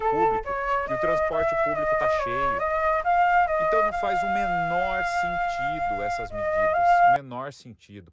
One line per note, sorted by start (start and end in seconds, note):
0.00 0.43 A4
0.44 0.87 C#5
0.87 1.31 D#5
1.31 1.75 E5
1.75 2.18 D#5
2.18 2.59 C#5
2.59 3.02 D#5
3.04 3.47 F5
3.47 3.90 D#5
3.91 6.30 F5
6.30 6.73 D#5
6.73 7.16 F5